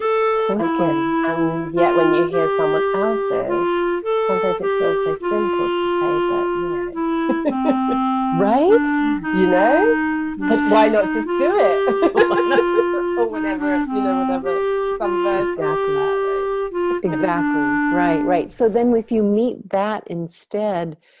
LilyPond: \new Staff \with { instrumentName = "clarinet" } { \time 4/4 \tempo 4 = 104 a'4 e'2 f'4 | g'2 f'4 a'4 | g'4 f'2. | e'4 c'2 d'4 |
dis'2 d'4 dis'8 f'8 | g'4 f'2 dis'8 d'8 | c'4 g'4 f'4 g'4~ | g'4 f'8 dis'8 d'2 | }